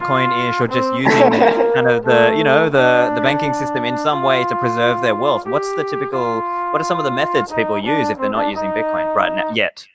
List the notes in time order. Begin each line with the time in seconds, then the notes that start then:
0.00 F4
0.68 C4
1.05 A3
1.39 A#3
2.03 A3
2.76 D4
4.11 F4
5.45 G4
6.12 F4
7.49 D#4
7.85 D4
8.17 C4
8.36 D4
8.55 D#4